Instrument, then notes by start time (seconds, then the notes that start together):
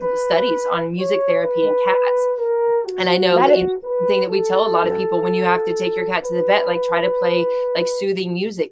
horn
0.00 B4
0.97 C#5
1.43 B4
2.37 A#4
2.84 F#4
3.82 B4
4.28 A4
6.21 B4